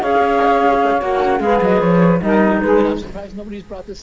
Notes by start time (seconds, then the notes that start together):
0.00 C#4 G#4 C#5 F5
1.00 A#3 F#4 F#5
1.39 G#3 G#4 B4 F5
1.61 F#3 D#5
1.80 F3 C#5
2.20 G3 D#4 A#4 D#5
2.60 G#3 G#4 B4